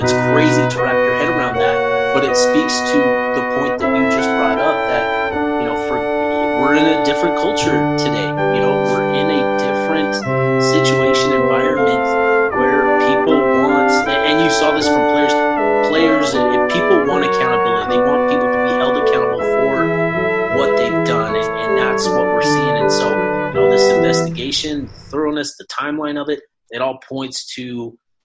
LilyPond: <<
  \new Staff \with { instrumentName = "trumpet" } { \time 4/4 \tempo 4 = 79 b'4 dis''4 fis''4 dis''4~ | dis''4 e''8 fis''8 g''4 fis''4~ | fis''2. g''4~ | g''4. e''2 f''8~ |
f''8 d''4 e''8 f''8 g''4 fis''8~ | fis''8 e''4 d''4 cis''4 d''8~ | d''4. e''2~ e''8 | cis''4 d''4 b'4 e''4 | }
  \new Staff \with { instrumentName = "horn" } { \time 4/4 fis'4 b'4 cis''4 b'4~ | b'4 a'2.~ | a'2. b'4~ | b'4. g'2 a'8~ |
a'8 g'2 a'4.~ | a'8 b'8 cis''8 fis'8 gis'8 ais'4 b'8~ | b'2 gis'8 a'8 b'8 gis'8 | a'2. g'4 | }
  \new Staff \with { instrumentName = "trombone" } { \time 4/4 dis'4 fis'2.~ | fis'4 e'2 d'4~ | d'1~ | d'4. c'2~ c'8~ |
c'8 d'4 c'8 d'8 e'4 d'8~ | d'4 cis'8 d'8 e'8 fis'4.~ | fis'4. e'2~ e'8~ | e'4 d'2 b4 | }
  \new Staff \with { instrumentName = "tuba" } { \time 4/4 b,4 b4 ais4 b4~ | b4 c'4 cis'4 d'4~ | d'2 d4 g4~ | g4. c4 c'8 b8 a8~ |
a8 b4 c'4 cis'4 d'8~ | d'8 gis8 ais8 b4 fis4 b8~ | b4 a8 gis8 e8 fis8 gis8 e8 | a8 g8 fis8 d8 g8 fis8 g8 e8 | }
>>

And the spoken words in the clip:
It's crazy to wrap your head around that but it speaks to the point that you just brought up that you know for we're in a different culture today. You know we're in a different situation environment where people want and you saw this from players players if people want accountability. They want people to be held accountable for what they've done and, and that's what we're seeing. And so you know this investigation thoroughness the timeline of it it all points to